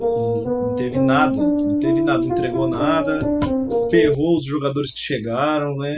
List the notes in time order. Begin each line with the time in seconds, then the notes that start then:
0.00 A#3
0.44 B3
0.93 C4
1.37 D4
1.83 E4
2.29 F4
2.53 E4
2.77 D4
2.97 C#4
3.22 D4
3.45 C4
3.70 A#3
3.91 A3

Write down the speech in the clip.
Uhum. Não teve nada, não teve nada, não entregou nada, ferrou os jogadores que chegaram, né?